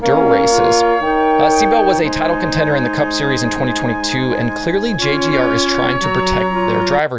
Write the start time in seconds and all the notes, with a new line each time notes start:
0.00 A#3 C#4 C#5 F5
0.49 F4
1.00 D#3 D#4 G5
2.02 G#3 C5 G#5
4.97 C#4 F4 C#5
5.99 F#3 F#4 A#5
6.51 F4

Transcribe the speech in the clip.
dirt races. Uh, was a title contender in the Cup Series in 2022, and clearly JGR is trying to protect their driver